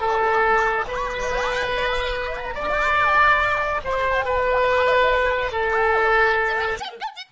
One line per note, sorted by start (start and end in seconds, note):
0.00 0.85 A4
0.87 2.54 B4
2.54 3.81 D5
3.84 4.24 C5
4.24 5.51 B4
5.51 6.78 A4